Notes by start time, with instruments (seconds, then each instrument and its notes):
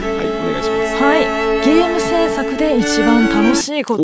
0.00 cello A3, viola C#4, violin A4 E5
2.78 cello D4, viola D4, violin F#5
3.20 cello C#4, viola E4
3.41 violin G5
3.55 violin A5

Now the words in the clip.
はいお願いします。はい。ゲーム制作で一番楽しいこと。